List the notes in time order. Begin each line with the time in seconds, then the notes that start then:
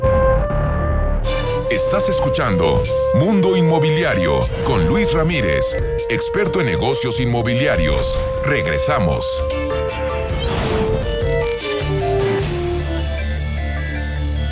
0.00 C5
0.39 D5
1.23 C5
1.42 B4
1.63 C5
2.46 B4
2.87 C5
3.26 A#4
4.08 C5
4.49 A#4
5.31 C5
5.72 A#4
7.38 C5
10.39 A#4
10.60 A4
11.01 A#4
11.62 G#4
11.86 G4
12.46 F4
12.85 E4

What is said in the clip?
Estás escuchando Mundo Inmobiliario con Luis Ramírez, experto en negocios inmobiliarios. Regresamos.